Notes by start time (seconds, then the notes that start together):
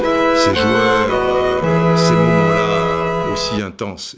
0.00 G#3 E4 B4 E5
0.52 A3 A4 C5 F#5
1.07 B3 F#4 B4 D#5
1.62 E3 G#4 E5
3.22 G#3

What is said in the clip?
ces joueurs, euh, ces moments-là aussi intenses,